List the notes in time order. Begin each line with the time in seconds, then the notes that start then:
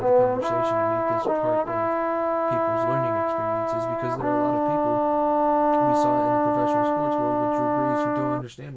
0.00 B3
0.40 E4
1.27 D#4
1.66 E4
4.21 D4